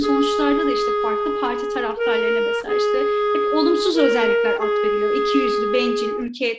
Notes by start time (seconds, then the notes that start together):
0.01 G#4
1.96 A#4
2.66 G#4
3.94 A#4
4.59 G#4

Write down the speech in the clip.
sonuçlarda da işte farklı parti taraftarlarına mesela işte hep olumsuz özellikler atfediliyor. İki yüzlü, bencil, ülkeye